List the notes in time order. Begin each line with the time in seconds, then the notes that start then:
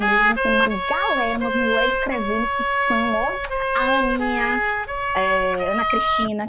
0.00 G#4
0.36 C5
0.68 C#5
1.40 C5
2.10 C#5
3.49 C5
4.19 G#4
4.87 C#5
5.58 D#5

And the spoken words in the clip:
mesmo, tem uma galera, umas mulheres escrevendo ficção, ó. A Aninha, é, Ana Cristina,